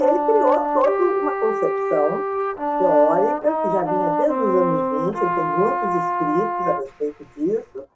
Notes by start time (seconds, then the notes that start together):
0.00 D4
0.84 G4
2.56 D4
3.42 D#4
3.85 D4
4.27 C4
5.13 F4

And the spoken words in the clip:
ele criou toda uma concepção teórica que já vinha desde os anos 20, ele tem muitos escritos a respeito disso,